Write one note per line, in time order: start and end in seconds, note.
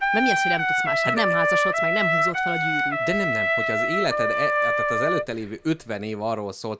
0.00 0.59 G5
0.59 0.86 F#5
0.86 1.15 E5
1.16 1.73 D5
1.73 2.32 E5
2.33 2.91 F#5
2.91 4.09 E5
4.10 5.27 D5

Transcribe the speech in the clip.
Mert mi az, hogy nem tudsz más? Hát Hát nem házasodsz meg, nem húzod fel a gyűrűt. De nem, nem, hogy az életed, e- tehát az előtte lévő 50 év arról szólt,